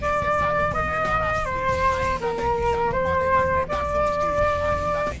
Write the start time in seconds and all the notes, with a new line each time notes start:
0.01 D5
0.73 D#5
1.45 C5
2.20 A#4
2.92 C5
3.68 D5